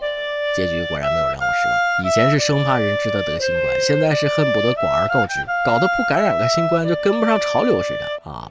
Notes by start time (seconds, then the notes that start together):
0.01 D5
1.01 E5
1.39 F5
2.03 E5
2.38 D5
3.40 C5
4.10 D5
4.76 E5
5.09 F5
5.27 G5
5.46 F5
6.13 E5
6.83 D5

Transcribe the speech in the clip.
结局果然没有让我失望。以前是生怕人知道得新冠，现在是恨不得广而告之，搞得不感染个新冠就跟不上潮流似的啊！